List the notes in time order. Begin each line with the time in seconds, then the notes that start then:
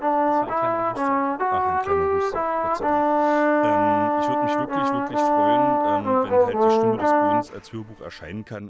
0.00 D4
0.49 E4
0.95 C#4
1.39 F#4
1.85 G4
2.34 E4
2.82 D4
4.68 C#4
5.12 D4
6.03 C4
6.29 B3
6.51 A3
6.99 D4